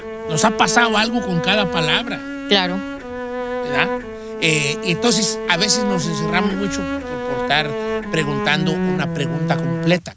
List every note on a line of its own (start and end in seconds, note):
0.00 1.00 A3
1.01 2.00 B3
2.00 3.00 C#4
3.00 4.00 B3
4.01 5.51 A3
5.54 6.01 B3
6.01 6.51 G#3
6.52 7.00 C#4
7.00 7.50 B3
7.53 8.03 A3
8.04 8.50 G#3
8.50 9.00 F#3
9.00 9.99 E3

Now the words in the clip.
Nos ha pasado algo con cada palabra. Claro. ¿verdad? Eh, y entonces a veces nos encerramos mucho por, por estar preguntando una pregunta completa.